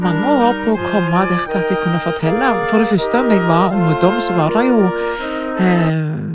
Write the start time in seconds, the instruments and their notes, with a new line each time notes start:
0.00 bassoon G3, clarinet D4, oboe A#4, flute A#4
0.37 clarinet D#4
0.73 bassoon F3, clarinet F4, oboe C5, flute G#5
1.13 oboe D5
1.45 bassoon D#3, clarinet A#4, oboe D#5, flute G5
2.19 bassoon A#3, clarinet G#4, oboe D5, flute F5
2.96 bassoon D#3, clarinet G4, oboe A#4, flute D#5
3.70 bassoon A3, clarinet F4, oboe C5, flute F5
4.42 bassoon A#3, oboe A#4, flute D5
5.17 bassoon C4, clarinet D#4, flute D#5
5.54 oboe A4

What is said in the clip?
mange år på å komme der til at jeg kunne fortelle. For det første, når jeg var ungdom, så var det jo eh,